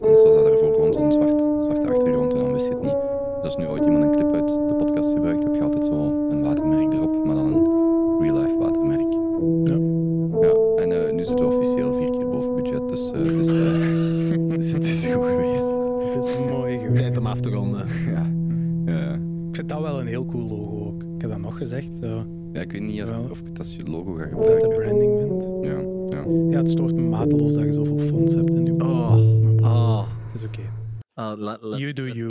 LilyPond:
\new Staff \with { instrumentName = "tuba" } { \time 4/4 \tempo 4 = 64 a4 d'4 b4 cis'4 | d'2. dis'4 | e'2 e4 a4 | b2 e2 |
b2 b,4 e4~ | e1~ | e2 a8 gis8 fis4 | e4 d4 e4 a,4 | }